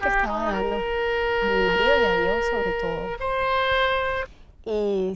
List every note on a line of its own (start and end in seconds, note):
0.00 0.27 G4
0.28 0.52 D#4
0.52 3.18 A#4
3.19 4.26 C5